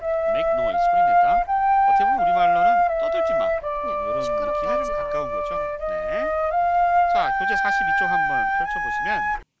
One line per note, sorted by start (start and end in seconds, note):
0.00 0.71 E5
0.71 1.44 F5
1.47 2.18 G5
2.18 2.88 F5
2.88 3.60 E5
3.61 5.78 D5
5.79 6.51 D#5
6.51 7.23 F5
7.23 8.64 G5
8.64 9.36 G#5